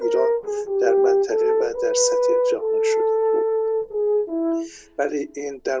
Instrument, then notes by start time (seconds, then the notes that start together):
horn
0.00 A#4
0.44 G#4
0.65 G4
1.29 A4
1.73 B4
2.59 A4
3.90 G#4
4.27 E4